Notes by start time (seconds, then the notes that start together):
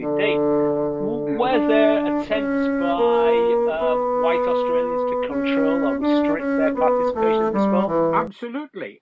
0.00 D3
1.49 D4
2.28 C#4
2.97 A#3
3.78 B3
5.28 C#4
6.00 D4
6.37 C#4
6.74 B3
7.14 A3
7.52 G3
7.86 E3